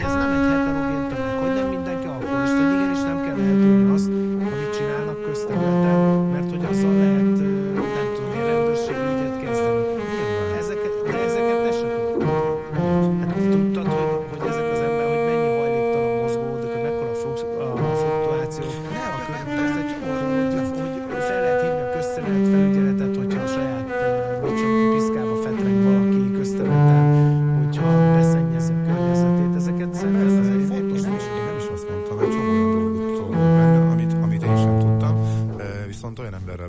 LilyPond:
\new Staff \with { instrumentName = "double bass" } { \time 4/4 \tempo 4 = 54 cis'4 c'4 cis'4 g4 | gis4 f4 g4 gis8 ais8 | c'8 ais8 gis4 ais4 dis8 f8 | g8 dis8 ais2. |
dis4 dis'8 d'8 c'4 b4 | g4 c'8 b8 a4 g4 | d4 e4 f4 g4 | gis4 a4 e4 a,4 | }